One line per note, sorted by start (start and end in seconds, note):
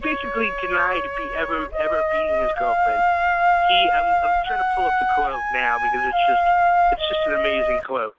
0.01 1.70 C#5
1.71 2.55 D#5
2.55 4.44 F5
4.44 5.28 F#5
5.30 6.12 G#5
6.12 6.96 F5
6.97 7.81 D#5